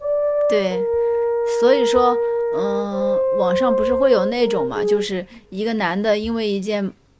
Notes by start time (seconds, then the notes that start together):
0.00 D5
0.70 A#4
2.91 C5
4.38 A#4
4.72 G#4